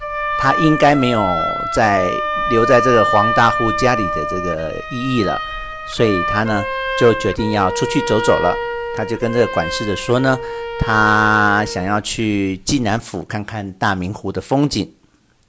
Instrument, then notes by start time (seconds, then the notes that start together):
oboe
0.00 D5
0.92 E5
1.80 D5
4.57 D#5
5.97 D5
6.44 C5
7.37 A#4
9.20 C5
10.16 A#4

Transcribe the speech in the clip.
他应该没有再留在这个黄大户家里的这个意义了，所以他呢就决定要出去走走了。他就跟这个管事的说呢，他想要去济南府看看大明湖的风景。